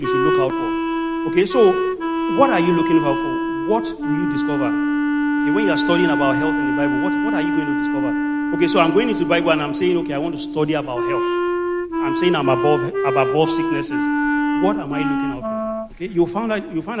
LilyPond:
\new Staff \with { instrumentName = "clarinet" } { \time 4/4 \tempo 4 = 121 fis'4 e'2 fis'4 | e'1 | d'1~ | d'1~ |
d'1~ | d'2 f'2 | e'4 f'4 g'4 e'4 | d'2 cis'4 a4 | }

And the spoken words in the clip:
you should look out for. Okay, so what are you looking for? What do you discover? Okay, when you are studying about health in the Bible, what, what are you going to discover? Okay, so I'm going into Bible and I'm saying, okay, I want to study about health. I'm saying I'm above, above sicknesses. What am I looking out for? Okay, you'll find out, you'll find